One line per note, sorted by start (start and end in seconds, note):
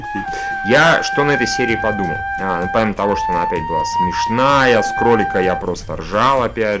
0.00 0.24 G#5
0.24 2.94 G5
2.98 3.52 A5
3.52 4.58 A#5
4.58 5.66 G5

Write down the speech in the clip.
Я что на этой серии подумал? А, ну, помимо того, что она опять была смешная, с кролика я просто ржал, опять